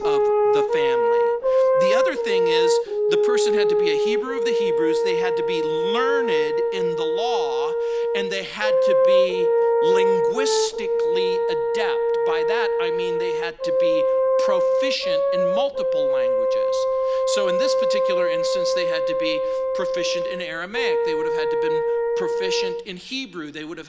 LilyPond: \new Staff \with { instrumentName = "horn" } { \time 4/4 \tempo 4 = 84 gis'4 ais'4 c''4 ais'4 | gis'2 ais'2~ | ais'1 | c''4 ais'4. a'8 ais'4~ |
ais'2. c''4~ | c''4 cis''4 c''2~ | c''1~ | c''4 ais'2. | }